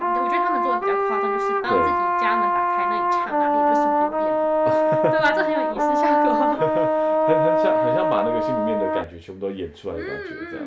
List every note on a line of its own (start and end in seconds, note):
0.00 0.81 F4
0.81 1.63 G4
1.64 3.28 F4
3.29 4.11 D4
4.11 5.75 D#4
5.77 6.57 D4
6.57 9.04 D#4